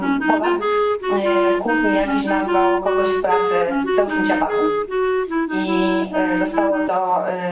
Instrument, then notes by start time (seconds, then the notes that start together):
clarinet
0.00 C#4
0.19 D#4
0.41 F4
0.59 G#4
1.00 F#4
1.22 F4
1.64 D#4
2.03 C#4
2.24 D#4
2.44 F4
2.82 F#4
3.26 G#4
3.66 C#4
3.84 F#4
4.06 D#4
4.46 G#4
4.87 F#4
5.27 E4
5.47 D#4
5.65 E4
6.09 D#4
6.50 E4
6.69 D#4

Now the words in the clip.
Polak, e, w kłótni jakiś nazwał kogoś w pracy, załóżmy ciapatem. I e, zostało to,